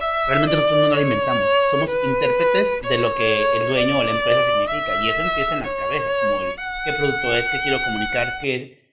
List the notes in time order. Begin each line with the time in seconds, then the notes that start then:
0.00 E5
0.47 D5
0.93 C#5
1.87 B4
2.83 C#5
3.75 D5
4.67 E5
5.63 C#5
6.57 F#5